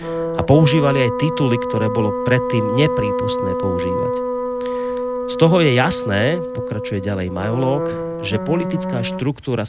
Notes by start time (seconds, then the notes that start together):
0.00 E3
0.48 B3
7.37 E3
8.29 F#3